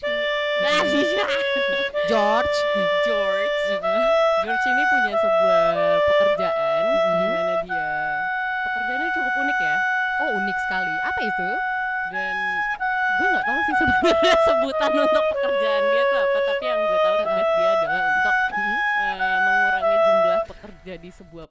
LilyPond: \new Staff \with { instrumentName = "clarinet" } { \time 4/4 \tempo 4 = 94 d''2 cis''4 d''4~ | d''2 e''4 fis''4 | e''4 d''4 e''2 | fis''1~ |
fis''2. gis''4 | fis''4 gis''8 fis''8 e''4 dis''4 | cis''2 dis''4 e''4 | fis''4 gis''4 fis''4 e''4 | }